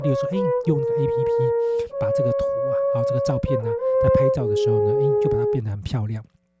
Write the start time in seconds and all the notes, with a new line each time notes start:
0.00 C#5
0.32 B4
0.64 A#4
1.89 C#5
3.44 C5
3.62 A#4
3.78 C5
4.37 G#4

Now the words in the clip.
例如说，诶，用那个 A P P 把这个图啊，好这个照片呢，在拍照的时候呢，诶，就把它变得很漂亮。